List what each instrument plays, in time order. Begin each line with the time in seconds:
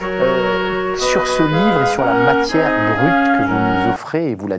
0.00 bassoon F#3, clarinet F#4, oboe A#4, flute C#5
0.98 bassoon B3, oboe B4, flute D#5
1.49 bassoon G#3, clarinet G#4, flute F5
1.96 bassoon A#3, clarinet C#4, oboe A#4, flute F#5
2.47 bassoon C4, clarinet D#4, oboe G#4, flute D#5
2.95 bassoon C#4, clarinet C#4, flute F5
3.46 bassoon F#3, oboe A#4, flute F#5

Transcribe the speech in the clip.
Euh, sur ce livre et sur la matière brute que vous nous offrez et vous la